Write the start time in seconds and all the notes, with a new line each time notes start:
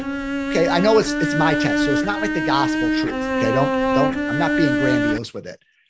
0.00 C#4
1.04 D4
2.04 D#4
3.09 C4
4.13 D4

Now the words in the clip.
okay, I know it's it's my test, so it's not like the gospel truth. Okay, don't don't I'm not being grandiose with it,